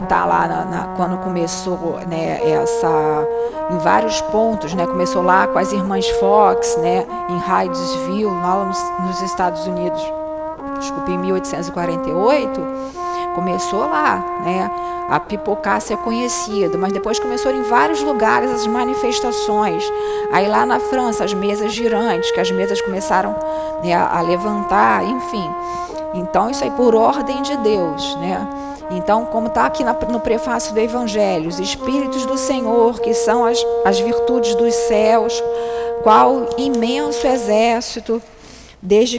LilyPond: \new Staff \with { instrumentName = "trombone" } { \time 4/4 \tempo 4 = 51 fis2 ais4 dis'4 | c'4 ais4 f'8 c'8 f'4 | dis'4 cis'4 c'4 f'4~ | f'4 dis'8 f'8 g'8 gis'4.~ |
gis'2~ gis'8 ais'4 dis'8~ | dis'8 f'4. dis'8 cis'4.~ | cis'8 dis'2~ dis'16 cis'16 c'4 | ais1 | }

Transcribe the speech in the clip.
está lá na, na, quando começou né, essa em vários pontos, né? Começou lá com as irmãs Fox, né? Em Hydesville, lá nos, nos Estados Unidos. Desculpe, em 1848, começou lá, né? A pipocar ser conhecido, mas depois começou em vários lugares as manifestações. Aí lá na França, as mesas girantes, que as mesas começaram né, a levantar, enfim. Então, isso aí por ordem de Deus, né? Então, como está aqui no prefácio do Evangelho, os Espíritos do Senhor, que são as, as virtudes dos céus, qual imenso exército, desde